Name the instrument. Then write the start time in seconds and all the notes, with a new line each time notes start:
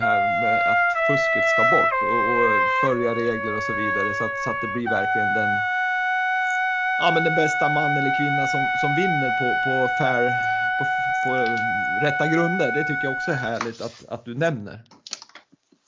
trumpet
0.00 F5
0.95 E5
1.91 C5
2.88 C#5
4.85 F#5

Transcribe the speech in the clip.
här med att fusket ska bort och, och följa regler och så vidare så att, så att det blir verkligen den ja, men den bästa man eller kvinna som, som vinner på, på, fair, på, på rätta grunder. Det tycker jag också är härligt att, att du nämner.